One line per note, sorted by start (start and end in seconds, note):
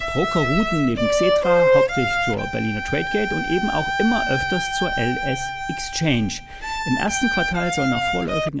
0.00 0.94 E5
0.96 1.42 D5
1.42 1.88 C5
1.88 2.35 F5
2.38 6.60 G5
6.60 7.08 A5
7.08 7.54 G5
7.54 8.25 F5
8.27 8.49 D#5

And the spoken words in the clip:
Broker routen neben Xetra hauptsächlich zur Berliner Tradegate und eben auch immer öfters zur LS Exchange. Im ersten Quartal sollen nach vorläufigen